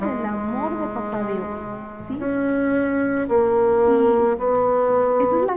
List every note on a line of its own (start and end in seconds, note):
0.00 2.18 G#3
2.18 3.27 C#4
3.28 4.37 A#3
4.38 5.47 B3